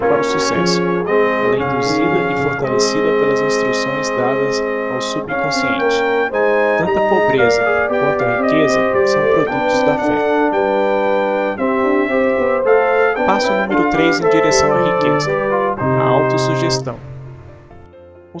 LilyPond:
<<
  \new Staff \with { instrumentName = "trumpet" } { \time 4/4 \tempo 4 = 114 cis''2 dis''4 f''4~ | f''4 dis''2.~ | dis''2 f''4 g''4 | gis''4 ais''4 f''4 g''8 f''8 |
dis''4 d''4 g''4 fis''4 | g''2 e''2 | f''4 g''4 f''4 e''4 | d''2 c''2 | }
  \new Staff \with { instrumentName = "horn" } { \time 4/4 f'8 fis'8 gis'2.~ | gis'1~ | gis'2. ais'4 | c''4 dis''4 d''2~ |
d''8 c''4. b'4 a'4 | b'2 g'4 c''4~ | c''4 b'4 a'8 b'8 c''4~ | c''4 b'4 g'2 | }
  \new Staff \with { instrumentName = "trombone" } { \time 4/4 cis'2 c'4 cis'4~ | cis'4 c'2.~ | c'2 cis'2 | dis'2 ais'8 gis'8 g'4~ |
g'2 d'2~ | d'2 c'4 g'4 | a'4 d'8 e'8 f'8 g'8 a'4~ | a'4 g'8 f'8 dis'2 | }
  \new Staff \with { instrumentName = "tuba" } { \time 4/4 ais4 f4 gis4 cis8 dis8 | f8 cis8 gis2.~ | gis2 cis'8 c'8 ais4 | gis4 g8 gis8 ais4 b4 |
c'4 g8 a8 b8 c'8 d'4 | g2 c'8 d'8 c'8 b8 | a4 b8 cis'8 d'4 a8 g8 | f8 d8 g4 c2 | }
>>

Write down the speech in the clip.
para o sucesso. Ela é induzida e fortalecida pelas instruções dadas ao subconsciente. Tanto a pobreza quanto a riqueza são produtos da fé. Passo número 3 em direção à riqueza: a autossugestão. O